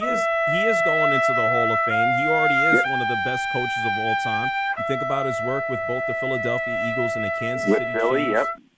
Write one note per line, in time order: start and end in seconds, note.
0.00 1.90 E5
1.90 2.84 F5
2.84 4.74 G5
4.76 8.57 E5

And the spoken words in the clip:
He is he is going into the Hall of Fame. He already is Yeah. one of the best coaches of all time. You think about his work with both the Philadelphia Eagles and the Kansas With City Philly, Chiefs, yep.